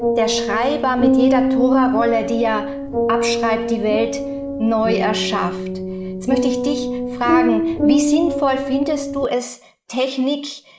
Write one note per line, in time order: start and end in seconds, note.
0.00 0.97 A#3
1.00 1.95 C4
1.95 2.92 C#4
2.93 3.89 A#3
3.89 4.84 C#4
4.84 6.28 F#3
6.28 7.25 B3
7.28 7.76 E4
7.79 8.24 D4
8.24 9.21 C#4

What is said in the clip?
der Schreiber mit jeder Tora-Rolle, die er abschreibt, die Welt neu erschafft. Jetzt möchte ich dich fragen, wie sinnvoll findest du es, Technik